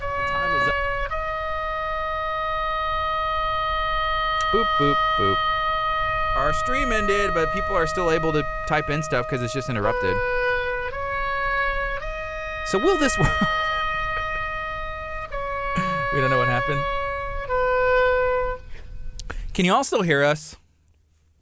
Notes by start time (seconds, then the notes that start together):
0.00 C#5
1.10 D#5
9.82 B4
10.91 C#5
12.00 D#5
15.31 C#5
17.47 B4